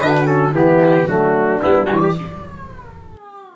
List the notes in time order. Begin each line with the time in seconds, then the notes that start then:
0.00 D3 D4 F#4 B4
0.25 C#4 A4
0.52 E3 B3 E4 G4
1.06 F#3 A3 D4 F#4
1.60 G3 B3 E4
1.85 E3 G3 F#4
2.02 G4